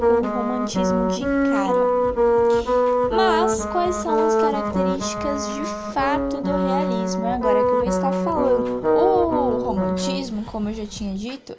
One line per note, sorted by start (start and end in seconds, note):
0.00 0.21 A#3
0.21 0.69 G#3
0.74 1.19 F#3
1.19 1.65 C#4
1.65 2.13 B3
2.15 2.63 A#3
2.65 3.09 B3
3.09 3.57 A3
3.57 4.05 G#3
4.06 4.51 A3
4.51 4.73 G#3
4.73 4.97 F#3
4.99 5.94 G#3
5.95 6.42 C#3
6.42 7.37 F#3
7.40 7.84 B3
7.84 8.32 F#3
8.33 8.81 B2
8.81 9.27 D#3
9.27 9.75 B2
9.75 10.23 F#3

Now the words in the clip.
com o romantismo de cara. Mas quais são as características de fato do realismo? É agora que eu vou estar falando. O romantismo, como eu já tinha dito,